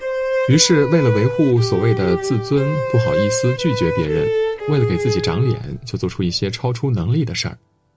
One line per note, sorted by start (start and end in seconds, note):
0.00 0.50 C5
0.50 1.52 B4
1.56 2.56 G4
2.56 3.57 C5
3.57 4.06 B4
4.06 4.57 A4
4.59 5.60 G#4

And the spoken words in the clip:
于是为了维护所谓的自尊，不好意思拒绝别人，为了给自己长脸，就做出一些超出能力的事儿。